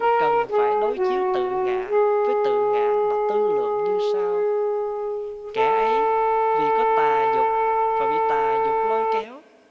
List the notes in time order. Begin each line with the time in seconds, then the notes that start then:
0.00 A#4
0.48 G#4
0.94 F#4
1.85 G#4
5.54 A4